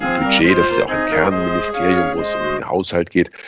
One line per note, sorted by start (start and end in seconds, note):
0.00 0.23 F3
0.00 0.41 C4
0.00 0.19 G#4
0.00 0.43 F5
0.19 0.45 G3
0.19 0.41 A#4
0.41 0.67 G#3
0.41 0.85 F4
0.41 0.87 C5
0.69 0.87 A#3
0.86 1.08 C4
0.86 1.29 D#4
0.86 1.08 G#4
0.86 1.18 D#5
1.10 1.30 A#3
1.10 1.30 A#4
1.18 1.29 C#5
1.29 1.74 G#3
1.29 2.39 G#4
1.29 1.72 C5
1.29 1.72 D#5
1.72 2.16 C#4
1.72 2.16 C#5
1.72 2.16 F5
2.16 2.60 G#3
2.16 2.60 C5
2.16 2.60 D#5
2.39 2.60 F#4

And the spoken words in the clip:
im Budget, das ist ja auch ein Kernministerium, wo es um den Haushalt geht.